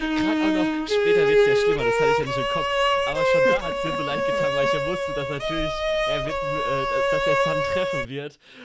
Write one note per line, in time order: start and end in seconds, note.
0.00 0.88 D#4
0.88 1.77 G#4
1.77 2.22 A#4
2.26 3.14 C#5
3.14 3.59 C5
3.60 5.39 C#5
5.39 6.28 D#5
6.28 8.05 C#5